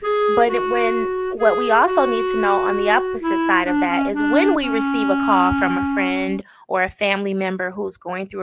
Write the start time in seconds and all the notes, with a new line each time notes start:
0.02 G#4
0.46 F#4
1.37 G#4
1.84 F#4
3.20 E4
3.64 D4
3.87 C#4
4.12 D4
4.59 C#4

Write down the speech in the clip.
But when what we also need to know on the opposite side of that is when we receive a call from a friend or a family member who's going through